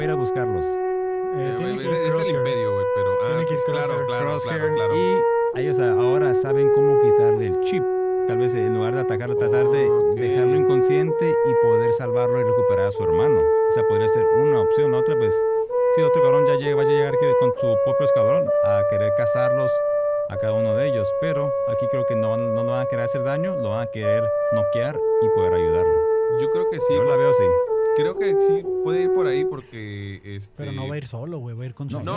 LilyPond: \new Staff \with { instrumentName = "horn" } { \time 4/4 \tempo 4 = 65 fis'2 b'2~ | b'4 ais'4 fis'4 gis'4 | fis'2 gis'4 fis'4 | ais'4 b'4 a'2~ |
a'4 b'4 a'8 b'8 cis''4 | d''2 cis''2~ | cis''2 d''4 a'4~ | a'4 b'4 a'8 g'8 fis'4 | }